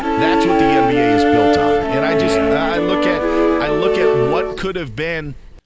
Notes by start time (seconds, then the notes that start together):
0.00 C#4 E4 A4 A5
0.47 G5
0.88 D4 F5
1.81 A3 C#4 E5
2.73 B3 D4 D5
3.20 E4 G#4
3.61 A3 A4
3.68 F#4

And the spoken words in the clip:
That's what the NBA is built on. And I just Yeah. I look at I look at what could have been